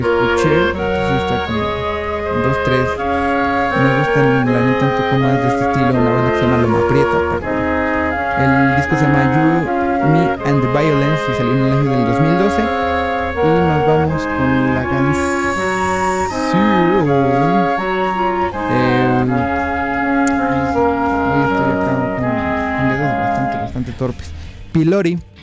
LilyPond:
<<
  \new Staff \with { instrumentName = "flute" } { \time 4/4 \tempo 4 = 81 cis''4 fis''4 dis''2 | f''4 g''4 gis''8 g''8 f''4 | dis''4 cis''4 dis''4 f''4 | fis''4 f''4 dis''2 |
f''2 fis''4 gis''4~ | gis''4 ais''4 gis''4 f''4 | ais''4 gis''8 fis''8 f''2~ | f''4 dis''2 f''4 | }
  \new Staff \with { instrumentName = "oboe" } { \time 4/4 ais'8 c''8 cis''2 c''4 | cis''2 dis''4. cis''8 | c''4 ais'4 gis'2~ | gis'4. ais'8 c''2 |
cis''2. c''4 | cis''2 dis''4 cis''4~ | cis''4 c''4 gis'2 | ais'2 gis'2 | }
  \new Staff \with { instrumentName = "clarinet" } { \time 4/4 f'4 ais'4 gis'2~ | gis'4 ais'4 gis'2 | f'2 dis'4 cis'4 | dis'4 f'8 fis'8 gis'2~ |
gis'2 ais'4 dis'4 | f'4 fis'4 dis'4 gis'4 | fis'8 f'8 dis'4 cis'2~ | cis'2 c'4 gis4 | }
  \new Staff \with { instrumentName = "bassoon" } { \time 4/4 ais4 fis4 gis2 | cis'4 c'8 ais8 c'4 cis'4 | a4 ais4 c'4 cis'4 | c'4 cis'4 gis2 |
cis'4 c'4 ais4 gis4 | cis'4 fis4 c'4 cis'4 | fis4 gis4 cis4 cis'8 c'8 | ais8 gis8 fis4 gis4 cis4 | }
>>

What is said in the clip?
escuché, pues sí está como dos, tres. Me gustan la neta un poco más de este estilo, una banda que se llama Loma Prieta, pero bueno. El disco se llama You, Me and the Violence y salió en el año del 2012. Y nos vamos con la canción. Eh, ay, hoy estoy acá con, con, dedos bastante, bastante torpes. Pilori